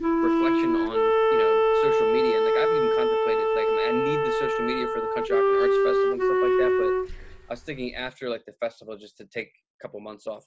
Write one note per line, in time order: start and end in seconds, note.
0.00 0.88 E4
0.90 5.28 A4
5.28 6.16 G4
6.16 7.05 F#4